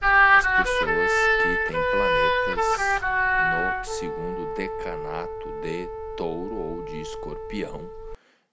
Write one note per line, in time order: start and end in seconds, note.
0.02 0.42 G4
0.42 0.64 F#4
0.64 0.86 B4
0.86 1.71 A4
1.73 2.56 B4
2.56 2.77 A4
2.77 2.99 G4
3.01 3.86 F#4
3.86 8.15 A4